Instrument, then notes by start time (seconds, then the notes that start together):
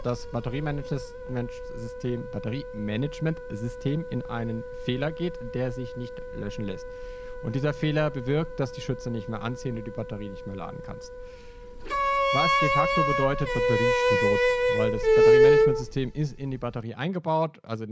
viola
0.00 B4
11.90 C#5
13.45 B4
15.02 A4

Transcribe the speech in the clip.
das Batteriemanagement-System Batteriemanagement-System in einen Fehler geht, der sich nicht löschen lässt. Und dieser Fehler bewirkt, dass die Schütze nicht mehr anziehen und die Batterie nicht mehr laden kannst. Was de facto bedeutet Batterieschrott, weil das Batteriemanagementsystem ist in die Batterie eingebaut, also in